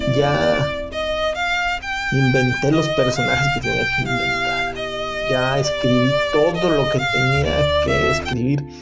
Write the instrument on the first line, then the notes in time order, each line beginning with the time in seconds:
violin
0.00 D5
0.91 D#5
1.34 F5
1.82 G5
2.71 D#5
3.15 F5
3.63 G5
4.05 F5
4.75 D#5
5.63 D5
6.54 D#5
6.98 F5
7.44 D5
7.87 E5
8.25 G5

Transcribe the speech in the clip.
Ya inventé los personajes que tenía que inventar ya escribí todo lo que tenía que escribir